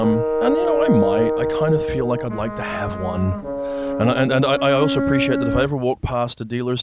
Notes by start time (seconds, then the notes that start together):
0.00 D#3
2.28 G#3
3.41 C#3
4.53 C#4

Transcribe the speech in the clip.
Um, and you know, I might. I kind of feel like I'd like to have one. And, and, and I, I also appreciate that if I ever walk past a dealer's